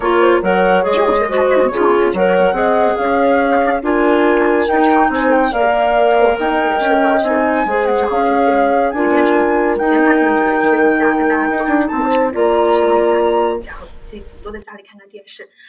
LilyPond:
<<
  \new Staff \with { instrumentName = "flute" } { \time 4/4 \tempo 4 = 141 cis''4 fis''4 dis''2 | cis''4 fis''2 f''4~ | f''4 gis''2 g''4 | gis''8 g''8 f''2 g''4~ |
g''4 gis''4. fis''8 f''4~ | f''4 gis''2 g''4~ | g''1 | a''4 ais''2. | }
  \new Staff \with { instrumentName = "horn" } { \time 4/4 ais'8 c''8 cis''2 c''4 | gis'4 cis''4 dis''4 cis''4~ | cis''4 ais'2. | c''4 d''2 dis''4~ |
dis''2 c''4 cis''4~ | cis''4 ais'2.~ | ais'1 | c''4 d''2. | }
  \new Staff \with { instrumentName = "clarinet" } { \time 4/4 f'4 ais'4 gis'4 fis'4 | f'4 ais'4 gis'2~ | gis'4 f'2 dis'4~ | dis'4 ais'2.~ |
ais'4 dis'4 gis'2~ | gis'4 f'2 dis'4~ | dis'1~ | dis'4 f'2. | }
  \new Staff \with { instrumentName = "bassoon" } { \time 4/4 ais4 fis4 gis2 | cis4 fis4 c'4 cis'4~ | cis'4 d'2 dis'4 | c'4 ais2 dis'4 |
cis'4 c'4 gis4 cis'4~ | cis'4 d'2 dis'4~ | dis'4 dis2 dis'8 d'8 | c'4 ais2. | }
>>